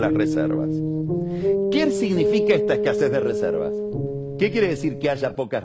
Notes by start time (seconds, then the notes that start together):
0.00 D#3
1.08 F3
1.41 G3
2.14 G#3
3.93 C#3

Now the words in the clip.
las reservas. ¿Qué significa esta escasez de reservas? ¿Qué quiere decir que haya pocas